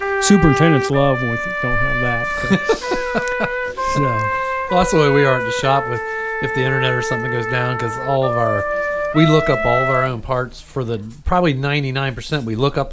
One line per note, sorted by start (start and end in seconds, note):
0.00 0.92 G4
0.93 2.80 D5
2.81 3.75 B4
3.77 4.68 C5
4.68 5.62 B4
5.62 8.20 A4
8.22 9.14 D5
9.14 10.07 E5